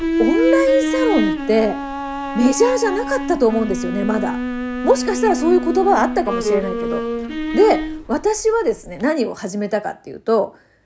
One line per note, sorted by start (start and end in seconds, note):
0.00 0.66 E4
0.66 1.36 D#4
1.36 3.45 C#4
3.49 6.27 B3
6.27 6.42 A#3
6.42 6.60 G#3
6.61 7.29 A#3
7.29 7.99 D#4